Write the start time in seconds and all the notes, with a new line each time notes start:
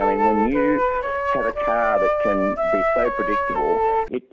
0.00 A4
0.53 B4
1.02 C#5
1.54 D5
2.56 E5
3.04 C#5
3.54 A4